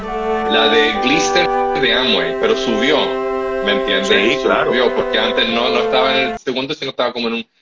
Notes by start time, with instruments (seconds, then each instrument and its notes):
0.00 cello A3, horn A4, viola D5, flute F#5
0.48 cello D4
0.93 cello B3, horn G4, flute G5
1.82 cello C4, viola C5, flute E5
4.57 cello B3
5.48 cello A3, horn A4, flute F5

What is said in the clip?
la de Glister de Amway, pero subió, ¿me entiendes? Sí, subió, porque antes no, no estaba en el segundo, sino estaba como en un